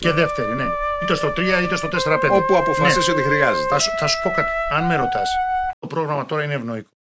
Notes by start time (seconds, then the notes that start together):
0.03 D5
1.93 C5
3.78 E5
4.77 F#5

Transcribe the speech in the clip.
Και δεύτερη, ναι. είτε στο 3 είτε στο 4-5. Όπου αποφασίσει ναι. ότι χρειάζεται. Θα, θα, σου πω κάτι. Αν με ρωτάς, το πρόγραμμα τώρα είναι ευνοϊκό.